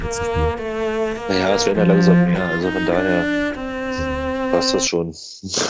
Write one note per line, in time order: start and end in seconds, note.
0.01 0.57 A#3
0.57 1.16 A3
1.16 1.74 A#3
1.76 2.34 F3
2.38 2.63 F4
2.63 2.92 D#4
2.95 3.54 D4
3.55 4.87 C4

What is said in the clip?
letzten Spiel. Naja, es werden ja langsam mehr. Also von daher genau. passt das schon.